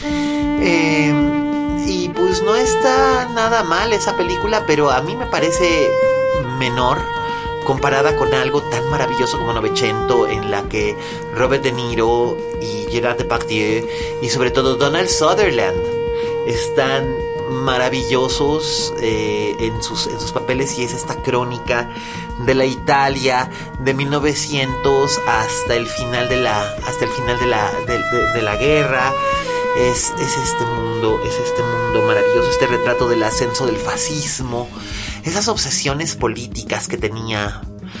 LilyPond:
\new Staff \with { instrumentName = "violin" } { \time 4/4 \tempo 4 = 56 d'2 a'4 ais'4~ | ais'4 c''4 ais'4~ ais'16 a'8. | ais'4 g'4 ais'2~ | ais'1~ |
ais'1~ | ais'2. b'4 | dis''4 b'4 e''8 dis''8 cis''8 b'8 | ais'4 b'2. | }